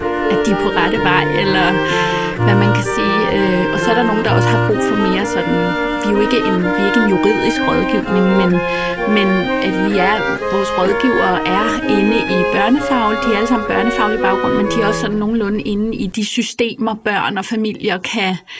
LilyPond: <<
  \new Staff \with { instrumentName = "oboe" } { \time 4/4 \tempo 4 = 127 ais'2. c''4~ | c''4 ais'4 d''4 c''4~ | c''4 ais'4 dis''4 f''4~ | f''4 dis''4 f''4 g''4~ |
g''4 f''4 gis''4 g''4~ | g''4 f''4 dis''4 cis''4 | dis''4 gis''2 f''4~ | f''4 fis''4 dis''4 cis''4 | }
  \new Staff \with { instrumentName = "saxophone" } { \time 4/4 f'4 g'8 a'8 ais'2 | a'4 f'4 ais'2 | a'4 f'4 g'8 a'8 ais'4~ | ais'4. a'8 ais'2 |
c''4 gis'8 ais'8 c''4 cis''4 | c''8 ais'8 gis'8 ais'8 c''4 ais'4~ | ais'4 gis'8 ais'8 c''4 cis''4~ | cis''2 b'2 | }
  \new Staff \with { instrumentName = "cello" } { \time 4/4 d'4. dis'8 f'4 g'4 | f'8 dis'8 d'4 g'2 | f'8 dis'8 d'4 dis'4 d'4~ | d'4 dis'4 f'4 dis'4~ |
dis'4 c'4 f'2 | dis'4 f'8 g'8 gis'4 f'4 | dis'2 gis'2~ | gis'4 fis'2 gis'4 | }
  \new Staff \with { instrumentName = "tuba" } { \time 4/4 ais8 a8 g4 d4 dis4 | f4 ais,4 g8 f8 dis4 | f4 ais,4 c'4 ais4~ | ais4 c'4 d'4 dis'4 |
c'4 gis8 g8 f4 ais4 | c'4 cis'4 gis4 ais4 | dis'8 cis'8 c'4 gis4 cis'4 | b4 ais4 b4 e4 | }
>>